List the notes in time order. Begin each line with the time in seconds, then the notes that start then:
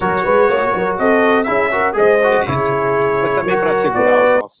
0.00 F#3 F#4 A#4 C#5
0.24 G#3 B4
0.49 A#3 C#5
0.74 F#3 A#4
0.98 C4 A4 D#5
1.43 C#4 E4 G#4 E5
1.71 F#4 A#4
1.93 G#3 G#4 C5 D#5
2.23 F#4
2.46 C#3 E4 G#4 C#5
3.42 F#3 A#4
3.49 F#4
3.93 B3 B4 D5